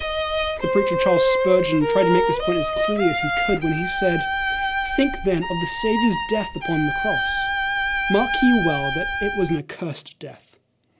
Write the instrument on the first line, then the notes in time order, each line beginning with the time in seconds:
violin
0.00 D#5
0.60 C5
1.80 A#4
2.39 D#5
2.98 F5
3.61 G5
5.40 A#5
6.61 G5